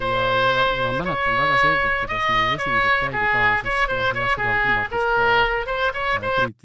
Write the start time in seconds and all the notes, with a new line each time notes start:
0.00 C5
1.04 C#5
2.08 D#5
2.58 C#5
3.12 G#4
3.64 C#5
3.88 C5
4.14 C#5
4.37 G#4
4.91 A#4
5.66 C5
5.93 C#5
6.21 C5